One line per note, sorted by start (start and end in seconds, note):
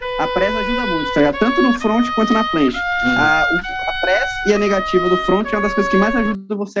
0.00 1.33 B4
1.33 1.78 C#5
1.80 2.71 D#5
2.73 3.62 F5
3.62 4.53 F#5
4.54 5.43 D#5
5.43 6.34 C#5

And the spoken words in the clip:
A press ajuda muito, tá ligado? Tanto no front quanto na planche. Uhum. A, o, a press e a negativa do front é uma das coisas que mais ajuda você